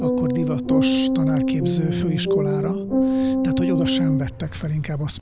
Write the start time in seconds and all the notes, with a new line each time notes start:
0.00 B3
0.67 C4
1.60 F3
2.24 G3
2.90 C4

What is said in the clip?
akkor divatos tanárképző főiskolára, tehát hogy oda sem vettek fel, inkább azt